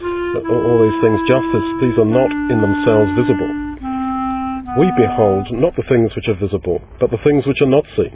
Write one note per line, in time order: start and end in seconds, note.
0.00 0.41 F4
0.41 2.07 E4
2.07 3.76 D4
3.80 4.63 C4
4.63 5.48 B3